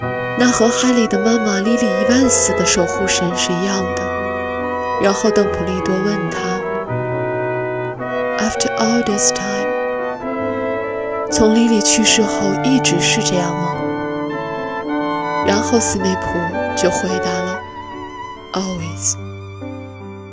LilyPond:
<<
  \new Staff \with { instrumentName = "trumpet" } { \time 4/4 \tempo 4 = 109 dis''4. e''8 fis''4 dis''4 | e''4 fis''4 dis''2~ | dis''2~ dis''8 cis''4.~ | cis''8 b'2 dis''4 fis''8~ |
fis''8 dis''2 e''4.~ | e''8 fis''2.~ fis''8~ | fis''2 a''4 fis''4~ | fis''8 g''8 a''4 g''4 fis''4 | }
  \new Staff \with { instrumentName = "horn" } { \time 4/4 b'2 cis''4 b'4~ | b'4 cis''4 b'2~ | b'2.~ b'8 ais'8~ | ais'8 fis'2 b'4 cis''8~ |
cis''8 b'2 a'4.~ | a'1~ | a'1~ | a'2 d''4 cis''4 | }
  \new Staff \with { instrumentName = "trombone" } { \time 4/4 fis'1 | gis'4 fis'2.~ | fis'4. gis'2 fis'8 | e'8 dis'2 fis'4.~ |
fis'2~ fis'8 e'4.~ | e'8 d'2.~ d'8~ | d'2 e'4 d'4~ | d'4 e'4 d'4 fis'4 | }
  \new Staff \with { instrumentName = "tuba" } { \time 4/4 b,4 b4 ais4 b4 | ais8 gis8 ais4 b2~ | b4 ais8 gis8 fis8 e4 fis8~ | fis8 b,2 b4 ais8~ |
ais8 b2 c'4 cis'8~ | cis'8 d'2 d4.~ | d4 d'4 cis'4 d'4~ | d'4 cis'4 b4 a4 | }
>>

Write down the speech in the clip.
那和哈利的妈妈莉莉伊万斯的守护神是一样的。然后邓普利多问他：“After all this time，从莉莉去世后一直是这样吗？”然后斯内普就回答了：“Always。”